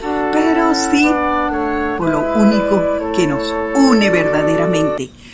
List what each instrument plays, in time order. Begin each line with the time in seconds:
0.00 bassoon D4, clarinet F#4, oboe A4, flute F#5
0.48 bassoon C#4, clarinet E4
1.00 bassoon B3, clarinet D4, oboe D5
1.49 bassoon A3, oboe C#5
1.99 bassoon G#3, clarinet E4, oboe B4, flute E5
2.51 flute D5
2.98 bassoon A3, oboe A4, flute C#5
3.98 bassoon D3, clarinet F#4, flute D5